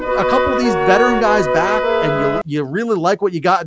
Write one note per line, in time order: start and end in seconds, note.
0.00 0.62 B3
0.00 1.84 F#4
0.00 0.60 B4
0.00 0.61 D#5
0.61 1.22 A#3
0.61 1.24 C#5
0.61 1.21 F#5
1.22 1.81 B3
1.22 2.42 B4
1.22 1.84 D#5
1.81 2.11 A#3
1.81 2.42 G#4
1.81 2.42 E5
2.13 2.42 G#3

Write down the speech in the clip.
a couple of these veteran guys back, and you you really like what you got